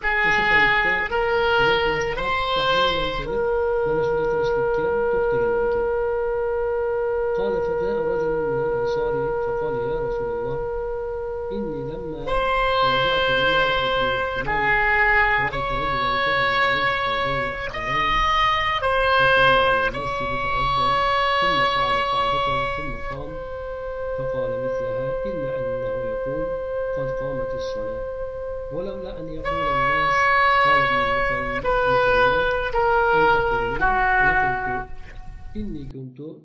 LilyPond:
\new Staff \with { instrumentName = "oboe" } { \time 4/4 \tempo 4 = 55 gis'4 ais'4 c''4 ais'4~ | ais'1~ | ais'2.~ ais'16 c''8.~ | c''4~ c''16 gis'4 cis''4.~ cis''16~ |
cis''16 dis''4 c''4 cis''4.~ cis''16~ | cis''4~ cis''16 c''2~ c''8.~ | c''2. cis''4~ | cis''4 b'4 ais'4 fis'4 | }